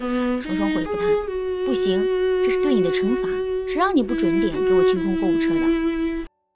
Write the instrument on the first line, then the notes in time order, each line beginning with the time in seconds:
viola
0.00 B3
0.44 D#4
0.85 G#4
1.27 F#4
4.08 E4
4.53 F#4
4.95 E4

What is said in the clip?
双双回复他：“不行，这是对你的惩罚，谁让你不准点给我清空购物车的？”